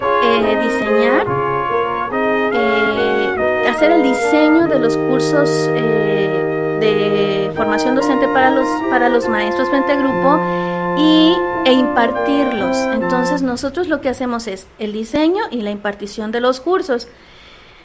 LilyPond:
<<
  \new Staff \with { instrumentName = "trumpet" } { \time 4/4 \tempo 4 = 143 cis''4 dis''2 cis''4~ | cis''4 dis''4 f''4 fis''4 | dis''4 f''2 dis''4~ | dis''1~ |
dis''2 g''4 ais''4~ | ais''2 a''2~ | a''1~ | a''4 g''2 a''4 | }
  \new Staff \with { instrumentName = "horn" } { \time 4/4 gis'4. ais'8 c''4 gis'4 | ais'4 gis'2 fis'4~ | fis'4 b'4 ais'4 g'4~ | g'1~ |
g'2 ais'2~ | ais'4 c''2.~ | c''1 | d''2 c''2 | }
  \new Staff \with { instrumentName = "trombone" } { \time 4/4 f'4 dis'4 gis'8 fis'8 f'4~ | f'4 dis'4 cis'2 | dis'2 d'4 ais4~ | ais1~ |
ais2 dis'4 f'4 | dis'8 f'8 g'4 f'2~ | f'1~ | f'2 e'4 c'4 | }
  \new Staff \with { instrumentName = "tuba" } { \time 4/4 cis'4 c'4 gis4 cis4 | ais4 c'4 cis'4 ais4 | b8 ais8 gis4 ais4 dis4~ | dis1~ |
dis2 dis'4 d'4 | dis'4 e'4 f'2 | f2. f'8 e'8 | d'8 c'8 ais4 c'4 f4 | }
>>